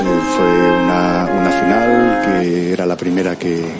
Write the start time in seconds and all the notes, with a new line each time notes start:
0.00 C4 D#4 C5 G#5
1.21 C#4 F4 G#4 F5
1.83 C4 D#4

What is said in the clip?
Eh, fue una, una final que era la primera que,